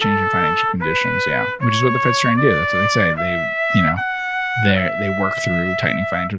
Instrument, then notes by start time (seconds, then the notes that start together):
trumpet
0.00 A4
0.80 B4
1.60 C#5
2.36 D5
3.16 E5
3.96 F#5
4.75 E5